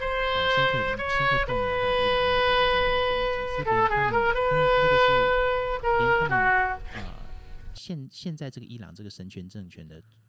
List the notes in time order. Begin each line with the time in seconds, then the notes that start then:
0.00 C5
0.98 C#5
1.47 B4
3.65 A4
3.89 G#4
4.12 A#4
4.34 B4
5.83 A#4
6.29 F#4